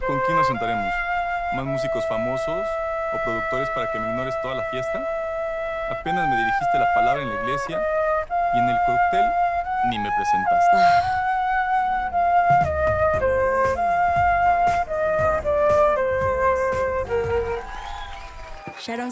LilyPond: \new Staff \with { instrumentName = "flute" } { \time 4/4 \tempo 4 = 109 c''4 f''2 e''4~ | e''1~ | e''2. g''4 | f''4 cis''4 dis''4 f''4~ |
f''4. fis''8 gis''4 f''4 | fis''2 f''4 dis''4 | c''4 f''2 dis''4 | d''4 c''2 ais'4 | }